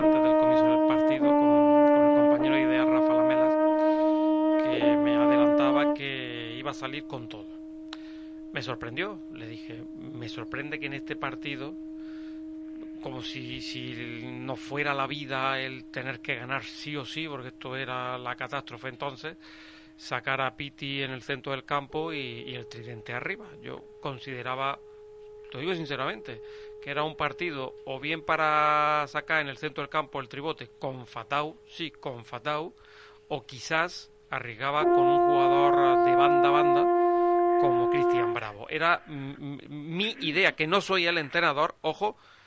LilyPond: \new Staff \with { instrumentName = "horn" } { \time 4/4 \tempo 4 = 50 dis'4 d'4 dis'2 | d'4 dis'2.~ | dis'1~ | dis'1~ |
dis'2~ dis'16 gis'4.~ gis'16~ | gis'1~ | gis'1~ | gis'4 f'2. | }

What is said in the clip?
antes del comienzo del partido con, con el compañero de idea Rafa Lamelas, que me adelantaba que iba a salir con todo. Me sorprendió, le dije, me sorprende que en este partido, como si, si no fuera la vida el tener que ganar sí o sí, porque esto era la catástrofe entonces, sacar a Piti en el centro del campo y, y el tridente arriba. Yo consideraba, lo digo sinceramente, que era un partido o bien para sacar en el centro del campo el tribote con Fatau, sí, con Fatau, o quizás arriesgaba con un jugador de banda a banda como Cristian Bravo. Era mi idea, que no soy el entrenador, ojo,